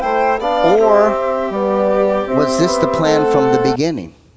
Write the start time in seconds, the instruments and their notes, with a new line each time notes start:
0.00 bassoon A3, trombone E4, violin C5, flute G5
0.38 bassoon B3, trombone D4, violin D5, flute F5
0.78 bassoon C4, trombone C4, violin G4, flute E5
1.50 bassoon G3, trombone B3, flute D5
2.26 bassoon C4, trombone C4, flute E5
2.65 bassoon B3
3.02 bassoon A3, violin A4, flute F#5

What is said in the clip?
Or was this the plan from the beginning?